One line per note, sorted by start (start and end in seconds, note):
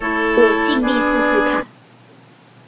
0.00 0.82 A3
0.00 0.81 E4
0.00 0.80 A4
0.00 0.80 C#5
0.80 1.63 B3
0.80 1.63 D4
0.80 1.63 G#4
0.80 1.63 D5